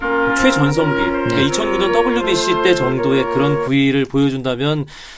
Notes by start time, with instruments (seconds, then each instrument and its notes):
0.00 bassoon A#3, clarinet C#4, oboe F4, flute A#4
0.35 bassoon C4
0.74 bassoon C#4, clarinet F4, oboe A#4
1.13 oboe C5
1.48 bassoon C4, oboe C#5
1.86 bassoon A#3
2.19 bassoon A3, flute C5, oboe C5
2.96 bassoon A#3, oboe A#4, flute C#5